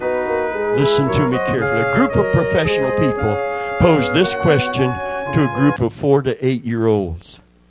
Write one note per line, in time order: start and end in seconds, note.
0.00 0.26 B3
0.00 0.78 D#4
0.00 0.52 F#4
0.00 1.05 B4
0.26 0.53 A#3
0.53 1.05 G#3
0.53 1.05 G#4
0.80 1.30 E4
1.05 1.56 F#3
1.05 1.31 A#4
1.05 1.32 C#5
1.30 1.57 F#4
1.30 1.58 C5
1.30 1.59 D#5
1.56 2.08 C#3
1.56 2.10 G#4
1.56 2.63 C#5
1.56 2.09 F5
2.09 2.64 F#3
2.09 2.63 A#4
2.09 3.14 D#5
2.63 3.16 G#3
2.63 4.21 G#4
2.63 3.14 C5
3.14 3.96 C#4
3.14 5.51 C#5
3.14 4.22 F5
3.96 4.21 B3
4.21 4.47 A#3
4.21 5.25 F#4
4.21 4.75 F#5
4.47 4.73 B3
4.74 5.26 C#4
4.74 5.76 G#5
5.25 5.76 C#3
5.25 5.76 F4
5.52 5.76 B4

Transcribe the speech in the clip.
Listen to me carefully. A group of professional people posed this question to a group of four to eight year olds